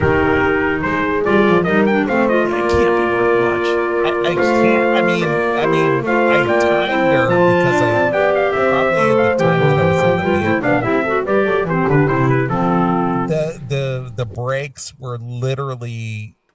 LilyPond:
<<
  \new Staff \with { instrumentName = "trumpet" } { \time 4/4 \tempo 4 = 144 ais'2 c''4 d''4 | dis''8 g''8 f''8 dis''8 d''2~ | d''2~ d''8 f''4.~ | f''8 d''4 c''4 f''4 g''8~ |
g''4. a''2 g''8 | f''8 e''4. f''8 g''4.~ | g''4. f''8 e''4 d''4 | c''8 b'8 c''8 b'8 a'2 | }
  \new Staff \with { instrumentName = "horn" } { \time 4/4 g'2 gis'2 | ais'4 c''4 ais'2~ | ais'2~ ais'8 c''4.~ | c''8 ais'4 g'4 c''4 d''8~ |
d''8 c''2 d''4.~ | d''8 c''2~ c''8 b'8 c''8~ | c''8 b'8 c''8 d''8 g'8 a'8 b'8 a'8 | g'2 f'2 | }
  \new Staff \with { instrumentName = "clarinet" } { \time 4/4 dis'2. f'4 | dis'8 d'8 c'8 f'2~ f'8~ | f'1~ | f'4. e'4 f'4.~ |
f'8 e'4 f'2 g'8~ | g'4. a'4 g'4.~ | g'8 f'8 e'8 d'8 e'8 fis'8 g'4 | c'8 d'8 e'4 c'2 | }
  \new Staff \with { instrumentName = "double bass" } { \time 4/4 dis2 gis4 g8 f8 | g4 a4 ais2~ | ais2~ ais8 a4.~ | a8 ais2 a4 ais8~ |
ais8 c'4 f4 d'8 c'8 b8~ | b8 c'4 a4 e8 d8 e8 | f8 g8 a8 b8 c'4 g8 fis8 | e8 d8 c4 f2 | }
>>